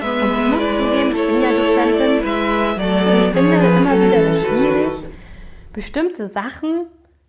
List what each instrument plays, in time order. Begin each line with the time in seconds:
0.00 cello G#3, viola B3, violin B4 E5
0.57 viola E4, violin D5
1.12 cello A3, violin A4 C#5
1.93 violin D5
2.20 cello G#3, violin B4 E5
2.76 cello F#3, viola A3, violin A4 D5
3.06 viola B3
3.32 cello F3, viola C#4, violin G#4 C#5
3.59 violin B4
3.87 cello F#3, violin A4
4.15 cello E3
4.43 cello D#3, viola F#4, violin B4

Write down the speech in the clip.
Und ich muss zugeben, ich bin ja Dozentin und ich finde immer wieder das schwierig, bestimmte Sachen